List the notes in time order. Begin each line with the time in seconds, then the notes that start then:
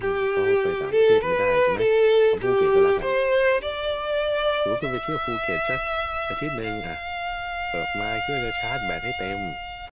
0.01 G4
0.91 A4
1.21 B4
1.77 A4
2.41 G4
3.01 C5
3.61 D5
4.80 E5
6.63 F5